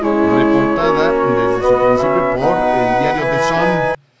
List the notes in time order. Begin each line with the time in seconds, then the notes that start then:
0.00 C#3 G#3 E4 C#5
0.80 A#3 C#4 F#4
1.59 B3 D#5
1.97 C#4 E5
2.37 B2 D#4 B4 F#5
3.16 E3 E4 G#5
3.58 D#4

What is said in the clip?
reportada desde su principio por el diario The Sun.